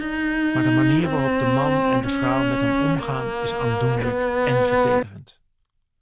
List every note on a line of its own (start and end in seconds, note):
0.00 1.00 D#4
1.05 2.03 C4
2.03 2.98 C#4
2.98 3.98 A#3
4.03 5.03 B3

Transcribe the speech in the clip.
maar de manier waarop de man en de vrouw met hem omgaan is aandoenlijk en vertederend.